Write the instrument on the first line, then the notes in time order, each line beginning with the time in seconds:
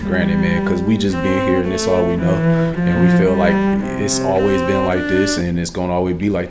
cello
0.01 G3
1.12 C4
1.64 A3
2.18 E3
2.76 F3
3.26 G3
3.81 C3
4.38 C4
4.92 D4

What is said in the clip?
granted man because we just been here and it's all we know. And we feel like it's always been like this and it's gonna always be like